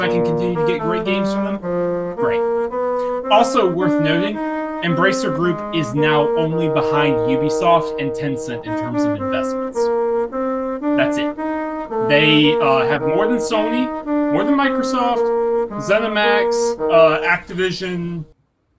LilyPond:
\new Staff \with { instrumentName = "bassoon" } { \time 4/4 \tempo 4 = 111 ais,4 ais8 a8 g4 f4 | ais4 b4 c'4 d'4 | dis'4 c'4 gis4 ais4 | dis1 |
dis'8 d'8 c'4 ais4 c'4 | d'4 dis'4 a4 ais4 | dis4 dis'4 d'4 c'4 | ais4 gis4 ais4 dis4 | }